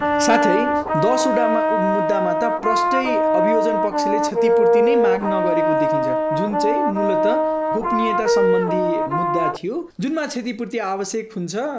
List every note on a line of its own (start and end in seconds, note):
0.00 0.85 D4
0.88 2.62 D#4
2.63 3.04 F4
3.04 3.91 D#4
3.91 4.32 D4
4.32 5.19 A#3
5.24 6.51 D#4
6.51 6.94 D4
6.94 7.81 D#4
7.83 8.24 F4
8.24 8.66 A#4
8.66 9.10 D#4
9.10 9.54 F4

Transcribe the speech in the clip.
साथै दसवटामा मुद्दामा त प्रष्टै अभियोजन पक्षले क्षतिपूर्ति नै माग नगरेको देखिन्छ। जुन चाहिँ मूलत गोपनीयता सम्बन्धी मुद्दा थियो जुनमा क्षतिपूर्ति आवश्यक हुन्छ